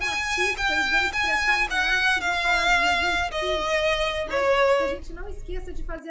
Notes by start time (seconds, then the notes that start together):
0.00 G#5
0.57 G5
1.12 G#5
1.70 F#5
2.20 F5
3.31 D#5
4.30 C#5